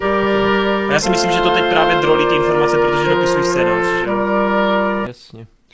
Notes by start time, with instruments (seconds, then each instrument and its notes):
0.00 bassoon G3, clarinet G4, oboe A#4, flute D5
1.01 bassoon A3, clarinet F4, oboe C5, flute F5
2.02 bassoon A#3, flute D5
2.53 oboe A#4
3.04 bassoon F3, flute C5
3.56 oboe A4
4.05 bassoon G3, oboe A#4, flute D5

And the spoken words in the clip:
ok. A já si myslím, že to teď právě drolí ty informace, protože dopisují scénář, že jo? Jasně.